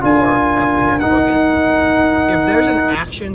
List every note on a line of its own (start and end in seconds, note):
0.00 1.00 D4
0.00 0.98 F4
0.00 2.95 A#4
0.00 0.99 G#5
0.99 2.95 D#4
0.99 2.95 F#5